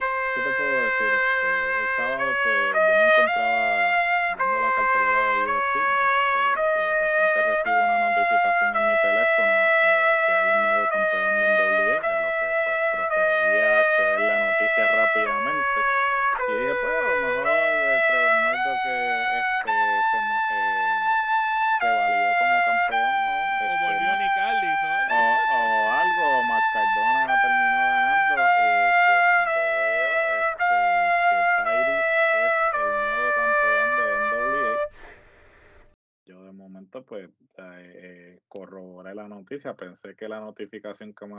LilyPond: \new Staff \with { instrumentName = "trumpet" } { \time 4/4 \tempo 4 = 55 c''2 cis''8 dis''8 f''4 | c''4 cis''4 dis''4 f''4 | e''2 dis''4 e''4 | dis''4 e''4 cis''4 b'4 |
e''4 fis''4 a''2 | f''4 g''2 a''4~ | a''4 g''4 f''4 e''4 | f''4 e''4 d''2 | }